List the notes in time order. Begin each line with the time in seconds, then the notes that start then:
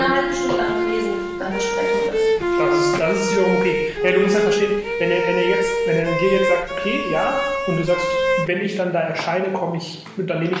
0.00 F4
1.50 A#4
2.11 A4
2.40 F4
3.00 A#4
3.94 G#4
4.83 A#4
6.04 C5
6.67 C#5
7.86 C5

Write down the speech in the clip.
einer halben Stunde anlesen, dann besprechen wir das. Das ist, das ist wiederum okay. Ja, du musst halt verstehen, wenn er, wenn er jetzt, wenn er dir jetzt sagt, okay, ja, und du sagst, wenn ich dann da erscheine, komme ich, dann nehme ich